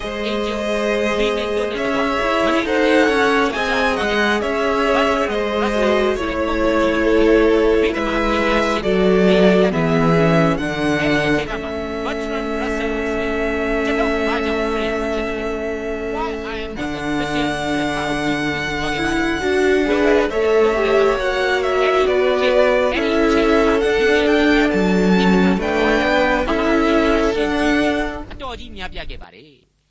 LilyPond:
<<
  \new Staff \with { instrumentName = "violin" } { \time 4/4 \tempo 4 = 68 dis''2 e''4 fis''4 | gis''8 fis''8 e''4 dis''4 cis''4~ | cis''4 e''4 d''4 e''4 | fis''4 e''2.~ |
e''2. fis''4~ | fis''2. e''4 | fis''8 e''8 d''4 e''4 fis''8 g''8 | a''4 g''4 e''4 fis''4 | }
  \new Staff \with { instrumentName = "violin" } { \time 4/4 c''2 cis''4 c''8 cis''8 | dis''4 cis''4 c''4 cis''4 | a'4 b'4 a'4 gis'4 | a'1~ |
a'1~ | a'2~ a'8 b'8 cis''4~ | cis''4 b'4 a'2~ | a'4 b'4 a'2 | }
  \new Staff \with { instrumentName = "viola" } { \time 4/4 gis'2. a'4 | gis'2~ gis'8 fis'8 e'4~ | e'2 fis'4 b8 cis'8 | d'4 cis'2.~ |
cis'2. d'4~ | d'4. e'8 fis'8 gis'8 a'8 g'8 | fis'2 e'4 d'4~ | d'8 cis'8 d'4 e'4 d'4 | }
  \new Staff \with { instrumentName = "cello" } { \time 4/4 gis2 cis'8 e'8 dis'8 cis'8 | c'8 gis8 cis'4 gis4 a4~ | a4 gis4 fis4 e4 | d4 a2.~ |
a2. d4~ | d2 d'4 a4 | ais4 b4 cis'4 d'4 | fis4 a8 b8 cis'4 d'4 | }
>>